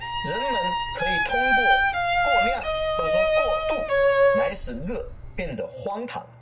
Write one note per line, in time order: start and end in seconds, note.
0.00 0.97 A#5
0.98 1.28 G#5
1.28 1.93 G5
1.93 2.57 F5
2.62 3.88 D#5
3.88 4.53 C#5